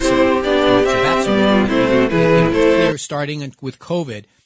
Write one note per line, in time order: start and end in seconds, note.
0.00 0.44 C4
0.00 0.39 E4
0.00 1.48 G4
0.00 0.41 C5
0.43 0.85 B3
0.43 0.84 D4
0.43 0.85 D5
0.84 1.25 C4
0.84 1.26 C4
0.84 1.24 E5
1.24 1.68 G3
1.24 1.67 B3
1.24 1.66 D5
1.49 1.68 F4
1.67 2.11 A3
1.67 2.08 C4
1.67 1.88 E4
1.67 2.08 C5
1.88 2.09 F#4
2.08 2.52 E3
2.08 2.92 E4
2.08 2.52 G#4
2.08 2.50 B4
2.52 2.92 A3
2.52 2.92 A4
2.52 2.92 C5